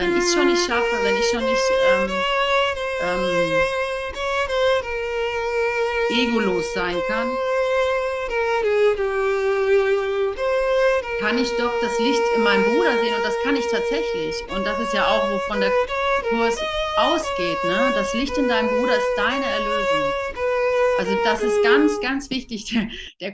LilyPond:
\new Staff \with { instrumentName = "violin" } { \time 4/4 \tempo 4 = 87 f'4 ais'4 c''4 cis''4 | c''2 cis''8 c''8 ais'4~ | ais'2 c''2 | ais'8 gis'8 g'2 c''4 |
ais'1~ | ais'4 cis''4. b'8 cis''8 ais'8 | dis''4 cis''4. b'4. | cis''4. b'4 ais'8 gis'4 | }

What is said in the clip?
Wenn ich es schon nicht schaffe, wenn ich schon nicht ähm, ähm, egolos sein kann, kann ich doch das Licht in meinem Bruder sehen und das kann ich tatsächlich. Und das ist ja auch, wovon der Kurs ausgeht, ne? Das Licht in deinem Bruder ist deine Erlösung. Also das ist ganz, ganz wichtig. Der, der